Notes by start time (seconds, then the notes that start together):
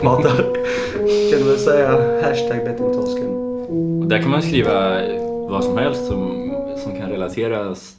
0.00 B3
0.93 G#3
1.87 A#3
2.77 B3
3.68 E3
4.62 A#3
5.56 B3
6.47 C#4